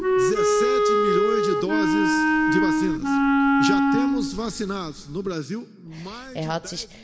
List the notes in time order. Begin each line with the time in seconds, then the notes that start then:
0.00 F#4
0.32 G#4
1.65 D#4
3.00 C#4